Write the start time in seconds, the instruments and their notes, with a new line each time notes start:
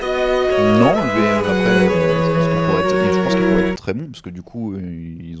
0.00 cello B3, viola F#4, violin D#5
0.49 cello A#3, violin C#5
0.94 cello G#3, viola G#4, violin B4 E5
1.43 cello F#3, violin F#5
1.87 cello E3, violin C#5
2.80 cello F#3, viola F#4, violin A#4
3.27 viola E4